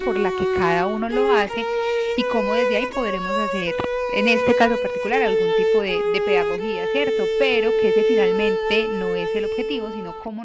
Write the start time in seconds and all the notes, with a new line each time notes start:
0.00 F#4
1.10 G#4
1.48 A#4
2.18 B4
2.92 C#5
3.65 B4
5.10 A4
5.87 G#4
6.59 A4